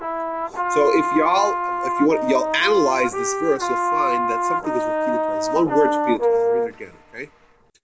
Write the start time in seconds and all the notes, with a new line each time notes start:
0.00 E4
0.56 F4
2.09 D#4
2.60 F4
3.12 G4
3.60 F4
4.63 D#4
5.68 D4
6.18 A#3